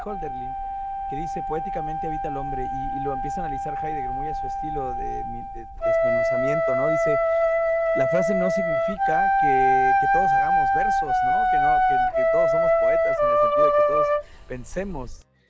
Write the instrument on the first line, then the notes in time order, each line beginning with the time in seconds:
flute
0.00 G5
5.80 E5
8.95 G5
11.05 F#5
12.11 E5
13.17 D5